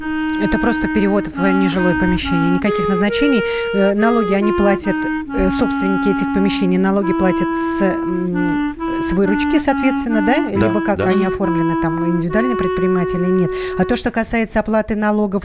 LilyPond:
\new Staff \with { instrumentName = "clarinet" } { \time 4/4 \tempo 4 = 137 dis'2. cis'4 | dis'4 cis'4 gis'4 ais'4~ | ais'4 gis'4 f'4 dis'4 | cis'1 |
e'2. d'4 | e'4 d'4 cis'4 d'4 | e'4 fis'4 e'2 | fis'1 | }